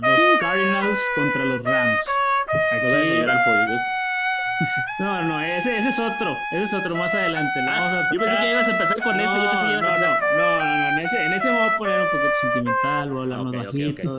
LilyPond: \new Staff \with { instrumentName = "trumpet" } { \time 4/4 \tempo 4 = 147 dis''4 cis''4 b'2 | dis''4 cis''4 dis''2 | f''4 fis''2. | gis''1~ |
gis''4 e''4 fis''2 | e''2 fis''2 | e''4 d''4 g''4 fis''4 | e''4 d''2 c''4 | }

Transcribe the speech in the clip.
Los Cardinals contra los Rams. Aquí... No a pollo. No, no, ese, ese, es otro, ese es otro más adelante. Ah, yo pensé que ibas a empezar con no, ese, yo pensé que ibas no, a empezar. No, no, no, en ese, en ese me voy a poner un poquito sentimental, voy a hablar okay, más bajito.